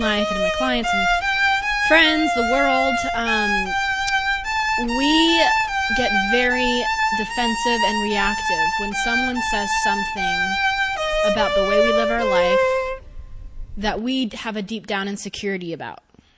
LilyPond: \new Staff \with { instrumentName = "violin" } { \time 4/4 \tempo 4 = 148 dis''2 f''4 g''4 | gis''4 f''2. | gis''4 g''2 a''4 | ais''4 a''4 g''2 |
a''2 ais''2 | a''2 g''4 a''4~ | a''4 g''2 dis''4 | d''2 c''2 | }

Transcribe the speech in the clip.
life and in my clients and friends, the world, um, we get very defensive and reactive when someone says something about the way we live our life that we have a deep down insecurity about.